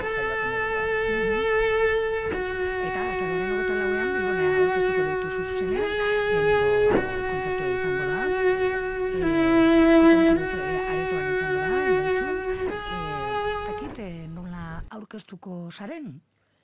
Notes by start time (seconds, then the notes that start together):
0.00 A4
2.33 F#4
5.75 G#4
6.97 F#4
9.22 E4
10.36 F#4
12.69 G#4